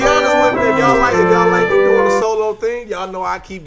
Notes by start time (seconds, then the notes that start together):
0.00 B3 G4 D5 G5
0.27 D4
0.53 C4 E4 C5 E5
0.83 G4
1.11 F3 A4 D5
1.67 G3 G4 B4
1.96 F4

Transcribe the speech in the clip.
be honest with me. If y'all like, if y'all like me doing a solo thing, y'all know I keep